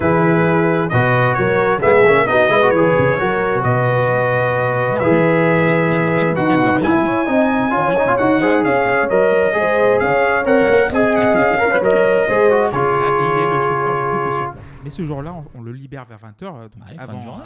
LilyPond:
<<
  \new Staff \with { instrumentName = "trumpet" } { \time 4/4 \tempo 4 = 132 b'2 dis''4 cis''4 | e''4 dis''4 cis''2 | dis''2. e''4~ | e''2 fis''4 gis''4~ |
gis''2 fis''4 f''4 | dis''2 f''4 fis''4 | gis''8 fis''8 f''4 dis''2 | cis''1 | }
  \new Staff \with { instrumentName = "horn" } { \time 4/4 gis'2 b'4 ais'4 | gis'4 fis'8 b'4. ais'4 | b'1~ | b'2.~ b'8 cis''8 |
dis''4 cis''4. c''8 cis''4~ | cis''4 c''4 cis''2 | dis''4. cis''4. c''4 | gis'1 | }
  \new Staff \with { instrumentName = "trombone" } { \time 4/4 e'2 fis'2 | b8 cis'8 dis'8 e'16 fis'16 gis'4 fis'4~ | fis'2. gis'4~ | gis'2 fis'4 e'4 |
dis'4 f'8 dis'16 f'16 fis'8 gis'4. | ais'4 gis'2 ais'4 | gis'4. ais'16 b'16 ais'4 gis'8 fis'8 | f'1 | }
  \new Staff \with { instrumentName = "tuba" } { \time 4/4 e2 b,4 fis4 | gis8 ais8 b8 gis8 e8 cis8 fis4 | b,2. e4~ | e2 dis'4 e'4 |
c'4 cis'4 dis'4 cis'4 | fis4 gis4 cis'4 c'8 ais8 | c'4 cis'4 fis4 gis4 | cis1 | }
>>